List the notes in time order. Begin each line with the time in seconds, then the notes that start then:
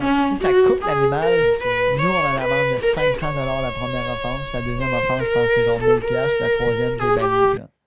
0.00 C#4
0.40 F#4
0.80 G#4
1.22 A#4
1.60 B4
1.98 C#5
2.40 B4
2.82 A#4
2.97 B4
3.21 C#5
4.80 C5
5.19 A#4
5.80 A4
6.01 A#4
6.99 G#4
7.20 G4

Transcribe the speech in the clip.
Si ça coupe l'animal, nous, on a une amende de 500 la première offense. La deuxième offense, je pense, c'est genre 1000 pièces Puis la troisième, t'es banni. Genre.